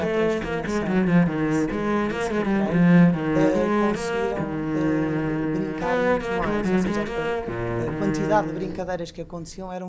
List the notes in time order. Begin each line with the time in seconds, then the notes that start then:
0.00 A3
0.43 A#3
0.66 G#3
0.87 F#3
1.07 F3
1.26 D#3
1.71 G#3
2.10 A#3
2.30 G#3
2.44 G3
2.72 F3
3.13 D#3
3.53 G#3
3.94 A#3
4.39 D#3
5.81 B3
6.21 A#3
6.45 G#3
6.64 F#3
6.87 G#3
7.06 A#3
7.47 A#2
7.87 D#3